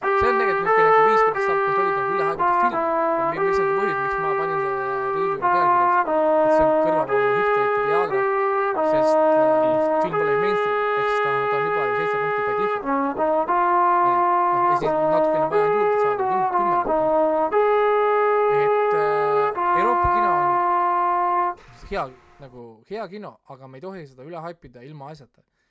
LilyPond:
\new Staff \with { instrumentName = "trombone" } { \time 4/4 \tempo 4 = 89 g'4 a'4 g'4. f'8 | e'4 g'2. | f'4 dis'4. gis'4. | g'4 dis'2 gis'4~ |
gis'2. cis'8 dis'8 | f'2 dis'4 gis'4 | fis'8 f'8 dis'4 gis'2~ | gis'4 f'2. | }